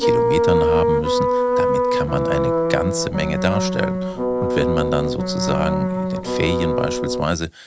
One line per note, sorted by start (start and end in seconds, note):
0.00 1.02 A#3
1.02 2.05 B3
2.05 3.09 E3
3.12 4.15 F#3
4.15 5.17 B2
5.17 6.20 F#3
6.22 7.23 B2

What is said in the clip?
Kilometern haben müssen. Damit kann man eine ganze Menge darstellen. Und wenn man dann sozusagen in den Ferien beispielsweise